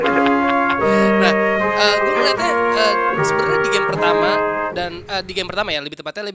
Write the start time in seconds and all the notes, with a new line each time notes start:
0.00 C#4 F4 G#4 F5
0.41 C#5
0.79 G3 A#4 D#5
1.59 G#3 G#4 C5
1.98 G4
2.36 A#3 F4 A#4 C#5
2.76 C5
3.16 D#3 G4 A#4
3.93 G#3 D#4 G#4 C5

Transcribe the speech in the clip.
Nah, gue ngeliatnya eh, sebenarnya di game pertama dan eh, di game pertama ya lebih tepatnya